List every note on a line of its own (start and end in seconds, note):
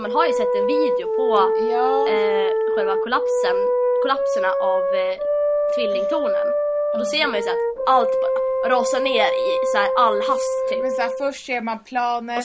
0.00 1.02 B4
1.02 3.09 A4
3.11 4.11 B4
4.11 5.15 C#5
5.17 7.23 D5
7.23 7.75 A#4
7.76 11.38 C5